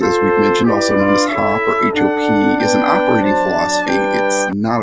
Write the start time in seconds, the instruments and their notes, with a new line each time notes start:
0.00 tuba F4, trombone A4, horn A4, trumpet C5
0.64 tuba E4, trombone G4, horn B4, trumpet D5
0.96 tuba D4, trombone F4
1.27 tuba C#4, trombone E4, horn A4, trumpet E5
1.93 trombone D4, tuba D4, trumpet F#5
2.59 tuba B3, horn B4, trumpet G5
3.20 tuba F#3, horn C5, trumpet A5
3.57 horn D5
3.86 tuba G3, horn B4, trumpet G5